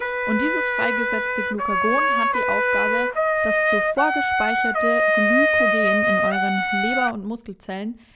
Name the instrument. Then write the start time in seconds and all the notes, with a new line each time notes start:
trumpet
0.00 B4
1.58 C#5
2.33 B4
3.15 D#5
3.96 F#5
4.74 D#5
6.31 F#5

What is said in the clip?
Und dieses freigesetzte Glucagon hat die Aufgabe, das zuvor gespeicherte Glykogen in euren Leber- und Muskelzellen